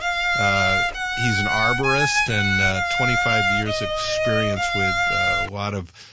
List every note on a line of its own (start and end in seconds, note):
0.00 0.91 F5
0.94 1.83 F#5
1.83 2.29 G#5
2.29 2.74 F#5
2.74 3.64 F5
3.65 4.56 D#5
4.56 5.47 F5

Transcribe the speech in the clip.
uh, he's an arborist and uh, 25 years of experience with uh, a lot of